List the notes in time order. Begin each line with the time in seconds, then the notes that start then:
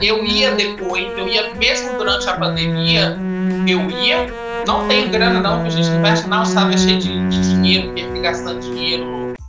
0.00 G#3
0.80 A#3
1.55 B3
2.36 E3
3.14 F#3
3.90 B3
4.28 A#3
4.67 G#3
5.05 F#3
5.45 E3
6.23 F#3
7.03 F#2
7.79 B2